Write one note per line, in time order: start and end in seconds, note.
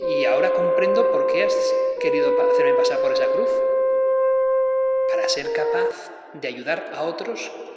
0.00 1.96 C5
1.96 2.93 B4
2.93 5.39 C5
5.43 5.91 A#4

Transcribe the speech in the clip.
Y ahora comprendo por qué has querido hacerme pasar por esa cruz. Para ser capaz de ayudar a otros